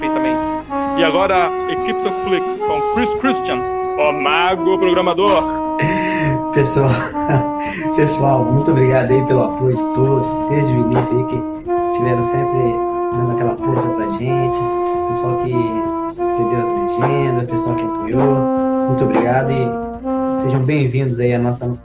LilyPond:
\new Staff \with { instrumentName = "saxophone" } { \time 4/4 \tempo 4 = 93 dis'4 cis'4 fis'2 | gis'4 fis'2 e'4 | dis'2. d'4 | dis'2 d'4 dis'4~ |
dis'2 f'2~ | f'4 e'4 f'2 | e'4 f'2 e'4 | c'2 ais4 c'4 | }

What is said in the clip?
pensamento. E agora, equipe Tocoflix com Chris Christian, o mago programador. Pessoal, pessoal, muito obrigado aí pelo apoio de todos, desde o início aí que estiveram sempre dando aquela força pra gente, pessoal que cedeu as legendas, pessoal que apoiou, muito obrigado e sejam bem-vindos aí a nossa